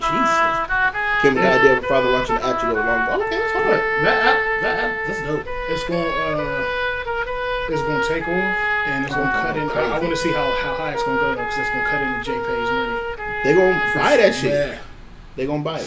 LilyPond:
\new Staff \with { instrumentName = "oboe" } { \time 4/4 \tempo 4 = 132 e'4. fis'8 gis'4 a'4 | b'4 a'16 e'8. fis'4 a'4~ | a'1 | b'4 cis''4 b'4. ais'8 |
b'4 ais'4 gis'2 | fis'4 ais'4 b'2 | ais'4 gis'2 ais'4~ | ais'4 gis'2. | }